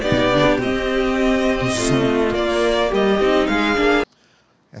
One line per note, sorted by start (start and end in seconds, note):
0.00 0.59 B3
0.00 0.32 D#4
0.00 1.75 G4
0.00 0.58 D5
0.32 0.60 D4
0.59 1.74 C4
0.59 2.30 C4
0.59 2.34 D#5
1.77 2.34 A3
1.77 2.89 F4
2.30 3.17 A#3
2.30 2.92 A#3
2.30 2.92 D5
2.89 3.20 G3
2.89 3.47 G4
2.89 3.46 D#5
3.20 3.48 C4
3.20 3.75 D#4
3.46 3.77 G#3
3.46 4.04 G#4
3.46 4.04 F5
3.75 4.04 A#3
3.75 4.04 D4